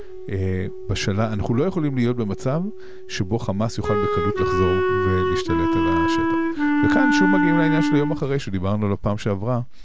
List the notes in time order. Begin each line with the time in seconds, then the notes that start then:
0.00 F#4
3.82 G#4
4.33 F#4
5.45 E4
6.56 D4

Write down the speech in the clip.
אה, בשלב, אנחנו לא יכולים להיות במצב שבו חמאס יוכל בקלות לחזור ולהשתלט על השטח. וכאן שוב מגיעים לעניין של היום אחרי שדיברנו עליו פעם שעברה,